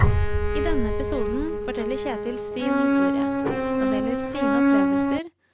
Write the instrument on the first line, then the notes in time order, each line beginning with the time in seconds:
double bass
0.00 G#3
2.59 C#4
3.48 C4
4.33 C#4